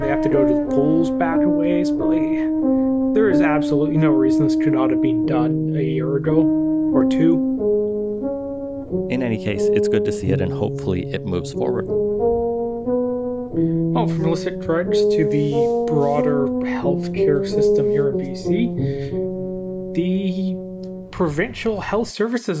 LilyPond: \new Staff \with { instrumentName = "tuba" } { \time 4/4 \tempo 4 = 91 dis'8 d'8 c'4 d'4 dis'4 | c'4 d'4 dis'2 | dis4. dis'4 c'4 gis8~ | gis8 cis'4 fis4 gis4 cis8~ |
cis4. fis8 gis8 ais4 b8~ | b8 e4 fis4 gis4 ais8~ | ais8 b4 f8 g8 gis4 fis8 | f8 cis8 fis2. | }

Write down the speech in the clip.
they have to go to the polls back a ways, but like there is absolutely no reason this could not have been done a year ago or two. In any case, it's good to see it and hopefully it moves forward. Well, from illicit drugs to the broader healthcare system here in BC, the Provincial Health Services